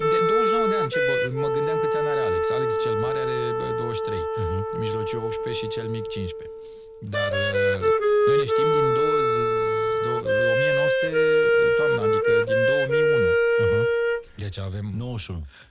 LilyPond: \new Staff \with { instrumentName = "clarinet" } { \time 4/4 \tempo 4 = 135 a'2 b'4 a'4~ | a'1~ | a'1~ | a'1 |
d''8 cis''8 b'8 a'8 gis'4 a'4~ | a'2. c''4~ | c''4 ais'2 a'8 ais'8 | c''4 ais'2. | }